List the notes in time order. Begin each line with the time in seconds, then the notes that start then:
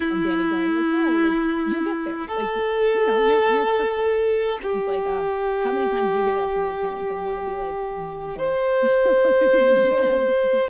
0.00 E4
2.28 A4
4.63 G4
8.38 C5